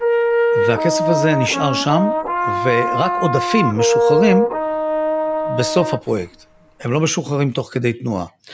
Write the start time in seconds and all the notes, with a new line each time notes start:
0.00 A#4
0.75 D#4
1.51 C#4
1.87 D#4
2.26 F4
3.75 A#3
4.51 D#4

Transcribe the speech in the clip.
והכסף הזה נשאר שם ורק עודפים משוחררים בסוף הפרויקט. הם לא משוחררים תוך כדי תנועה.